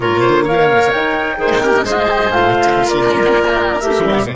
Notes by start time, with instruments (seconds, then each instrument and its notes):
0.00 bassoon A#3, clarinet F4, oboe A#4, flute C#5
0.20 oboe C5
0.44 clarinet A#4, oboe C#5, flute F5
0.91 bassoon D#4, flute G5
1.37 bassoon D#3, clarinet G#4, oboe C5
1.61 clarinet G4, oboe A#4
1.84 bassoon G#3, clarinet G#4, oboe C5, flute D#5
2.29 bassoon A3, clarinet F4, flute F5
2.85 bassoon A#3, oboe A#4, flute D5
3.80 bassoon A3, clarinet G4, flute E5
4.03 bassoon G3